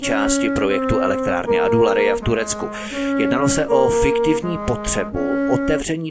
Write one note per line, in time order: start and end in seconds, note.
0.00 0.68 C#4
0.68 1.41 C4
1.45 2.19 A#3
2.21 2.90 G#3
2.90 3.64 C#4
3.67 4.40 A#3
4.41 5.12 G#3
5.12 5.82 C#4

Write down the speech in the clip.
části projektu elektrárny Adularia v Turecku. Jednalo se o fiktivní potřebu otevření